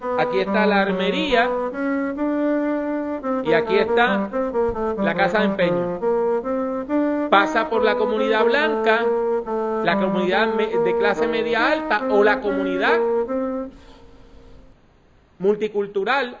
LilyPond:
\new Staff \with { instrumentName = "bassoon" } { \time 4/4 \tempo 4 = 140 b4 g4 fis4 b4 | cis'4 d'2~ d'8 c'8 | ais8 a8 ais8 g8 c'8 ais8 a8 g8 | f8 g8 f4 ais4 c'4 |
d'4 dis'4 b4 c'8 ais8 | a4 ais4 a4 g4 | a4 ais4 dis4 dis'4 | c'4 cis'4 ais4 c'4 | }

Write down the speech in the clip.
aquí está la armería y aquí está la casa de empeño. Pasa por la comunidad blanca, la comunidad de clase media alta o la comunidad multicultural